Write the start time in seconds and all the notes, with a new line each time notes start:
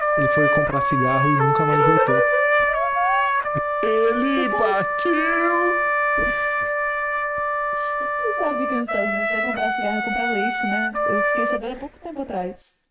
0.00 D5
0.71 C#5
1.39 A4
2.07 D5
2.73 C#5
3.43 D5
8.87 E5
9.56 F#5
10.94 D5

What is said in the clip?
Ele foi comprar cigarro e nunca mais voltou. Ele partiu. Você sabe que nos Estados Unidos você vai comprar cigarro e comprar leite, né? Eu fiquei sabendo há pouco tempo atrás.